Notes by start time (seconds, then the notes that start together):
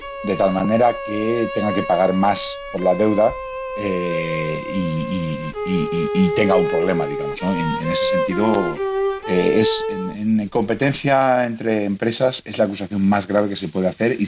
0.00 C#5
2.78 C5
5.53 G#4
7.38 A#4
7.83 C5
8.29 F4
8.77 G4
9.22 A4